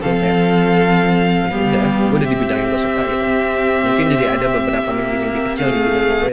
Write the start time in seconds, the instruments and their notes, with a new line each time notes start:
0.00 cello F3, viola C4, violin A4 F5
1.50 cello G3, viola B3, violin G4
2.24 cello C4, viola C4, violin E5
4.83 cello A#3
5.56 cello A3, violin G#4 F5